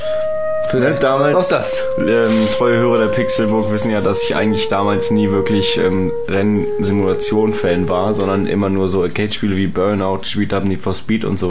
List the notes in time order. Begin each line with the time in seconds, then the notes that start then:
0.00 D#5
0.78 C#5
1.60 C5
3.97 A#4
4.33 A4
4.74 A#4
6.32 G#4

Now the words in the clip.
Vielleicht damals, auch das. Ähm, treue Hörer der Pixelburg wissen ja, dass ich eigentlich damals nie wirklich ähm, Rennsimulation-Fan war, sondern immer nur so Arcade-Spiele wie Burnout gespielt habe, Need for Speed und so